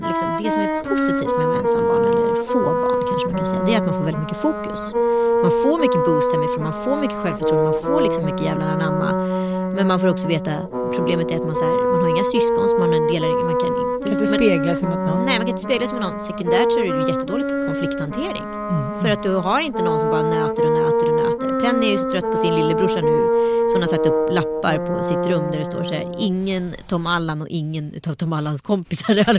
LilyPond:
\new Staff \with { instrumentName = "bassoon" } { \time 4/4 \tempo 4 = 73 e'8 dis'8 cis'8 b8 ais4 b4 | fis4 gis4 ais4 b4 | gis4 dis8 e8 fis2~ | fis4 b,4 b4 ais4 |
b4 cis'4 fis4 gis4 | ais8 c'8 cis'4 gis2 | a4 ais4 c'4 a4 | ais4 dis4 f2 | }